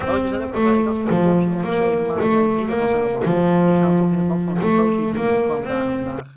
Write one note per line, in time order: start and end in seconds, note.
0.00 0.53 C4
0.54 1.08 A3
1.09 1.63 F3
1.63 2.17 A#3
2.20 2.68 A3
2.68 3.22 A#3
3.24 4.59 F3
4.62 5.16 A3
5.16 5.64 A#3
5.64 6.18 C4